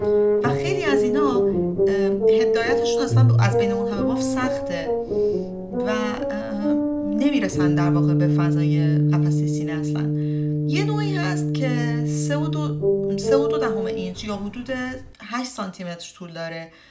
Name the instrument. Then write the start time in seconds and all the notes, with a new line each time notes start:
tuba
0.00 G#3
0.44 C#3
0.85 G#3
1.33 G3
1.52 F3
1.77 G3
2.20 A3
2.67 A#3
3.09 A#2
3.51 A#3
3.97 C4
4.43 C#4
4.85 A#3
5.09 G#3
5.31 F#3
5.73 B3
6.17 C#4
6.61 D4
7.54 D3
12.80 G3
13.23 A3